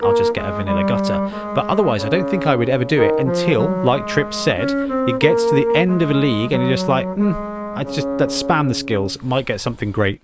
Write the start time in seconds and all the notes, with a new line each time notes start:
0.00 A#3
0.35 G#3
0.65 G3
1.30 G#3
1.96 C#3
2.95 D#3
3.25 F3
3.57 F#3
3.90 G#3
4.56 C#4
4.87 C4
5.19 A#3
5.87 G#3
6.51 F#3
7.18 G#3
7.81 C#3